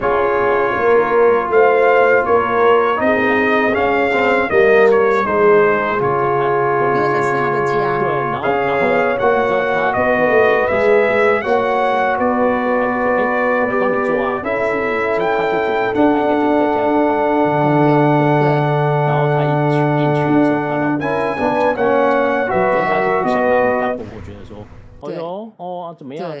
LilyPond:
<<
  \new Staff \with { instrumentName = "trumpet" } { \time 4/4 \tempo 4 = 80 cis''2 f''4 cis''4 | dis''4 f''4 dis''8 cis''8 c''4 | cis''2.~ cis''16 f''8.~ | f''16 fis''4 dis''4 e''4 fis''8.~ |
fis''16 d''2. e''8.~ | e''16 g''4 fis''2~ fis''8.~ | fis''1 | gis''4 fis''4 e''4 dis''4 | }
  \new Staff \with { instrumentName = "horn" } { \time 4/4 gis'4 ais'4 c''4 ais'4 | gis'2 ais'4 gis'4~ | gis'2.~ gis'16 cis''8.~ | cis''4~ cis''16 b'2 cis''8.~ |
cis''16 b'2. a'8.~ | a'1~ | a'1 | ais'8 b'8 cis''4 b'8 ais'8 b'4 | }
  \new Staff \with { instrumentName = "trombone" } { \time 4/4 f'1 | dis'4 cis'8 c'8 ais4 dis'4 | f'2.~ f'16 gis'8.~ | gis'16 fis'2 gis'4 fis'8.~ |
fis'2~ fis'16 g'4 e'8.~ | e'4~ e'16 d'2~ d'8.~ | d'1 | e'8 d'8 cis'4 fis'2 | }
  \new Staff \with { instrumentName = "tuba" } { \time 4/4 cis'4 ais4 a4 ais4 | c'4 cis'4 g4 gis4 | cis2.~ cis16 cis'8 b16~ | b16 ais4 b8 a8 gis4 ais8.~ |
ais16 b2. cis'8.~ | cis'4~ cis'16 d'2 d8.~ | d2. d'4 | cis'8 b8 ais4 fis4 b4 | }
>>